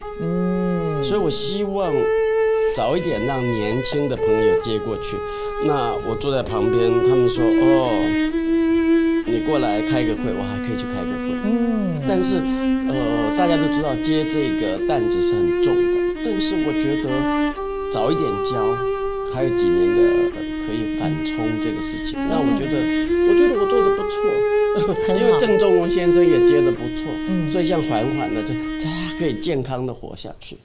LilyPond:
\new Staff \with { instrumentName = "viola" } { \time 4/4 \tempo 4 = 65 gis'2 a'4 b'4~ | b'8 a'8 gis'2 fis'4 | e'8 dis'8 e'4 dis'4 b4~ | b4 c'4 d'4 dis'4 |
f'4. dis'4 d'8 g'4~ | g'4 f'4 dis'2 | cis'8 dis'8 f'8 g'8 gis'4 a'4 | f'4 dis'2. | }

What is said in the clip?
嗯，所以我希望早一点让年轻的朋友接过去。那我坐在旁边，他们说：“哦。”你过来开个会，我还可以去开个会。嗯，但是，呃，大家都知道接这个担子是很重的。但是我觉得早一点交，还有几年的可以反冲这个事情。嗯、那我觉得，我觉得我做的不错，因为郑中龙先生也接的不错。嗯，所以这样缓缓的，就他可以健康的活下去。